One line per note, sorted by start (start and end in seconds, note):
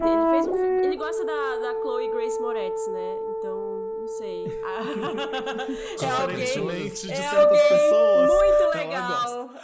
0.00 0.49 E4
0.51 0.96 F#4
0.96 7.30 A4
7.34 8.76 D5